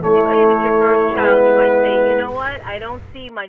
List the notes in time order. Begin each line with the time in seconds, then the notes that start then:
0.00 A3 E4 C#5
1.15 G#3 B3 B4